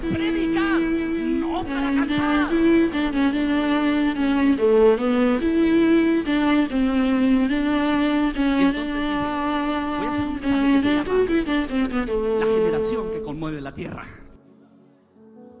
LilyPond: \new Staff \with { instrumentName = "viola" } { \time 4/4 \tempo 4 = 144 e'1 | cis'4 d'4 e'4 d'8 cis'8 | d'2 cis'4 a4 | b4 e'2 d'4 |
c'2 d'2 | cis'4 d'2.~ | d'4 cis'4 d'8 fis'8 e'8 d'8 | c'8 b8 a2. | }